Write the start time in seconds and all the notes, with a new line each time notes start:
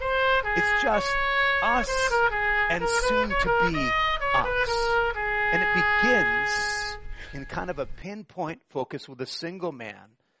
0.00 C5
0.43 G#4
0.92 C#5
1.87 C5
2.10 A#4
2.30 G#4
2.80 A#4
3.02 B4
3.29 C#5
3.45 A#4
3.73 D#5
4.19 C#5
4.44 B4
4.66 A#4
5.14 G#4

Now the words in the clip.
It's just us and soon to be us. And it begins in kind of a pinpoint focus with a single man.